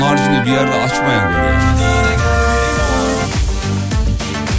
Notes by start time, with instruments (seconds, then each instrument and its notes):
0.00 cello G3, saxophone D4, oboe B4, trumpet G5
0.44 cello A3, saxophone C4, oboe C5, trumpet F5
0.85 cello B3, saxophone D4, oboe G4
1.32 saxophone C4, cello C4, trumpet E5
1.77 cello A3, oboe F4, trumpet F5
2.18 cello A#3, saxophone A#3, trumpet D5
2.84 cello A3, saxophone C4
3.05 trumpet D#5
3.16 trumpet F5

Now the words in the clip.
haricinde bir yerde açmaya göre yani.